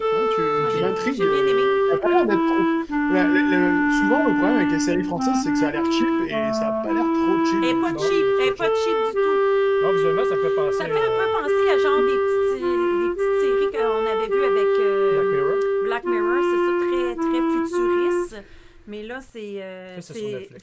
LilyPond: \new Staff \with { instrumentName = "clarinet" } { \time 4/4 \tempo 4 = 105 a'2 g'4. f'8 | e'4 d'2.~ | d'4 c'8 d'8 e'4 a4 | e'2 g'4 a'4 |
g'2. a'4 | g'2 f'4 g'4 | a'4 g'2. | f'2 e'4 f'4 | }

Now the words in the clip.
Ouais, tu Moi, tu j'ai- m'intrigues. j'ai bien euh, aimé. Ça a pas l'air d'être trop. La- la- la- souvent, le problème avec les séries françaises, c'est que ça a l'air cheap et ça a pas l'air trop cheap. Elle est pas cheap. c'est Elle est pas pas cheap du tout. Non, visuellement, ça me fait penser. Ça fait un euh, peu penser à genre des petites, des petites séries qu'on avait vues avec euh, Black Mirror. Black Mirror, c'est ça, très, très futuriste. Mais là, c'est euh, Ça, c'est sur c'est Netflix.